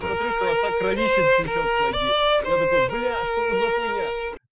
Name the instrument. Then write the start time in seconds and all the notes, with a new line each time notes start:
violin
0.00 A#4
0.96 C5
1.46 A#4
1.92 D5
2.44 C5
2.88 A#4